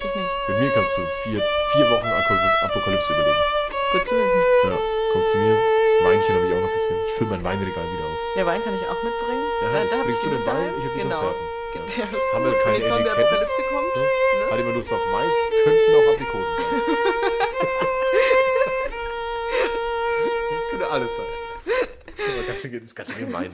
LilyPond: \new Staff \with { instrumentName = "violin" } { \time 4/4 \tempo 4 = 89 cis''2 d''4 e''4 | d''4. cis''8 b'4 a'4~ | a'2. ais'4~ | ais'1~ |
ais'2 c''4 d''4 | c''2 ais'4 a'4 | ais'2 c''2 | ais'1 | }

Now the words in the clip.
Ich nicht. Mit mir kannst du vier, vier Wochen Apokalypse überleben. Gut zu wissen. Ja, kommst zu mir. Weinchen habe ich auch noch ein bisschen. Ich fülle mein Weinregal wieder auf. Ja, Wein kann ich auch mitbringen. Ja, da, da Bringst du den Wein? daheim. Ich habe die genau. Konserven. Ja. Ja. ist Haben wir keine Wenn die. Zombie-Apokalypse kommt. So. Ne? Hat immer Lust auf Mais? Könnten auch Aprikosen sein. das könnte alles sein. Das ist ganz schön gemein.